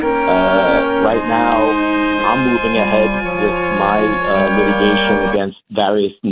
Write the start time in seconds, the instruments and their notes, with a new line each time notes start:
0.00 bassoon A#3, cello C#4, oboe A#4 G5
1.09 bassoon G#3, cello D#4, oboe C5 G#5
2.22 cello F4
2.74 bassoon G3
3.23 bassoon F3, oboe C#5
4.31 bassoon G3, cello A#3, oboe G5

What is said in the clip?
Uh, right now, I'm moving ahead with my uh, litigation against various